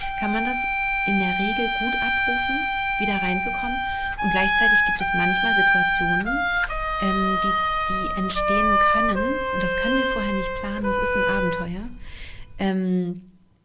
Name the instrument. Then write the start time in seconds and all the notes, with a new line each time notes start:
oboe
0.00 G5
4.17 G#5
4.99 G5
6.25 F5
6.68 D#5
8.34 D5
9.14 C5
10.82 B4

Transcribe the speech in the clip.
kann man das in der Regel gut abrufen, wieder reinzukommen. Und gleichzeitig gibt es manchmal Situationen, ähm, die, die entstehen können. Und das können wir vorher nicht planen. Das ist ein Abenteuer. Ähm,